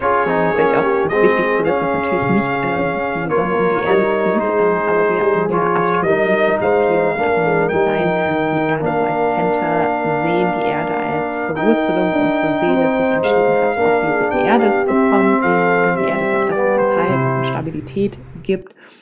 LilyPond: <<
  \new Staff \with { instrumentName = "trumpet" } { \time 4/4 \tempo 4 = 109 cis''2 dis''4 f''4~ | f''2 cis''2 | c''2 cis''4 dis''4 | f''2 g''2 |
f''1~ | f''4 g''2. | f''2 g''8 f''8 e''4 | f''4 e''4 d''8 c''4. | }
  \new Staff \with { instrumentName = "horn" } { \time 4/4 gis'4. g'8 gis'2~ | gis'2 ais'2 | gis'2. ais'4 | c''4 ais'2.~ |
ais'1~ | ais'2. c''4~ | c''4 ais'8 gis'8 g'2 | a'4 g'2. | }
  \new Staff \with { instrumentName = "trombone" } { \time 4/4 f'8 dis'8 cis'4 c'4 cis'4~ | cis'2 f'4 dis'4~ | dis'2 f'4 dis'4~ | dis'4 d'4 dis'2 |
d'1~ | d'4 dis'2.~ | dis'4 d'2 c'4~ | c'2 b4 e'4 | }
  \new Staff \with { instrumentName = "tuba" } { \time 4/4 cis'8 c'8 ais4 gis4 cis'4 | cis4 cis'4 ais4 g4 | gis4. g8 f4 g4 | gis4 ais8 gis8 g8 f8 dis4 |
ais1~ | ais4 dis'4 d'4 c'4 | gis4 ais4 b4 c'4 | f4 g2 c4 | }
>>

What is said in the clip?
Ähm, vielleicht auch wichtig zu wissen, dass natürlich nicht ähm, die Sonne um die Erde zieht, aber wir in der Astrologie-Perspektive und auch im Human Design die Erde so als Center sehen, die Erde als Verwurzelung, wo unsere Seele sich entschieden hat, auf die diese Erde zu kommen. Ähm, die Erde ist ja auch das, was uns heilt, was uns Stabilität gibt.